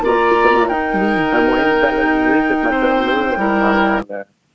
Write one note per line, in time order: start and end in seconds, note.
0.00 0.67 A#3
0.00 0.68 F4
0.00 0.68 D5
0.00 0.68 A#5
0.68 1.36 D#4
0.68 3.36 D#4
0.68 2.68 A#4
0.68 4.01 G5
1.36 2.02 D#3
2.02 2.69 D#4
2.69 3.35 C4
2.69 3.37 C5
3.36 4.02 G3
3.36 4.02 E4
3.36 4.02 A#4